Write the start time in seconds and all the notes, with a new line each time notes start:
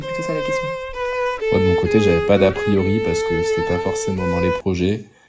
0.01 C5
0.93 B4
1.40 A4
1.85 G#4
2.35 F#4
2.53 G#4
2.78 A4
4.17 B4